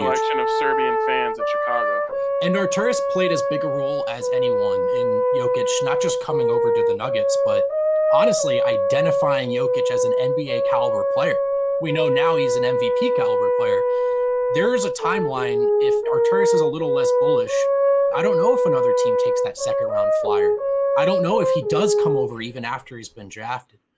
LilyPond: \new Staff \with { instrumentName = "horn" } { \time 4/4 \tempo 4 = 86 a'2 d''4 cis''4~ | cis''2 b'2~ | b'4 ais'4 cis''4 dis''4 | cis''4. b'4. cis''4~ |
cis''4 b'2.~ | b'4. a'8 gis'4 ais'4 | b'4 cis''4 b'2 | cis''8 dis''8 gis'8 cis''4 c''8 gis'4 | }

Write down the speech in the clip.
collection of Serbian fans in Chicago. And Arturas played as big a role as anyone in Jokic, not just coming over to the Nuggets, but honestly identifying Jokic as an NBA caliber player. We know now he's an MVP caliber player. There's a timeline. If Arturas is a little less bullish, I don't know if another team takes that second round flyer. I don't know if he does come over even after he's been drafted.